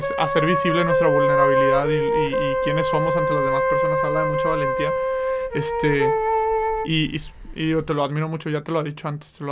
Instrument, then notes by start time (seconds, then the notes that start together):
flute
0.00 C#5
0.89 C5
1.83 A#4
2.31 C5
5.50 A#4
5.97 A4